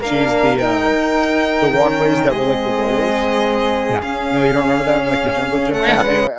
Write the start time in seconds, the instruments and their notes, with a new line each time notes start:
0.00 cello A#3, horn D4, flute A#4, violin F5
0.57 horn D#4, cello D#4, violin G5
1.73 cello D#3, horn C#4
2.28 cello G#3, horn C4, flute G#4, violin D#5
4.01 cello C#4, horn C#4, violin F5
5.70 cello A3, flute A4, violin F#5
6.01 cello G#3, flute B4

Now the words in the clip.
Cheese the uh, the walkways that were like the rollers? No. no, you don't remember that in like the No. jungle gym Oh, thing. yeah. Anyway,